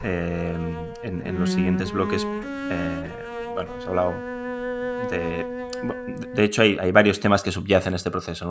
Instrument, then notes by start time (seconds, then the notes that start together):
cello
0.02 A#3
1.24 F#3
1.83 G#3
2.42 C#4
3.07 A#3
3.66 B3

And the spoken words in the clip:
eh, en, los siguientes bloques. Eh, bueno, has hablado de... De hecho, hay, varios temas que subyacen este proceso.